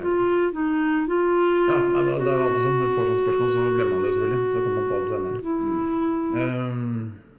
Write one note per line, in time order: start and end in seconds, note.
0.00 0.52 F4
0.52 1.07 D#4
1.07 2.16 F4
2.16 5.41 F#4
5.41 6.50 E4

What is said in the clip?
hjertet. Ja, det er alltid sånn. Når du får sånt spørsmål, så glemmer man det jo selvfølgelig. Så kommer man på det senere. Um,